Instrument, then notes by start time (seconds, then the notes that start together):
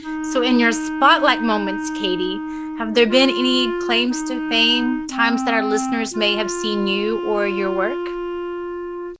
clarinet
0.00 D#4
3.06 F4
4.07 D#4
5.08 C4
6.10 F4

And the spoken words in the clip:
So, in your spotlight moments, Katie, have there been any claims to fame, times that our listeners may have seen you or your work?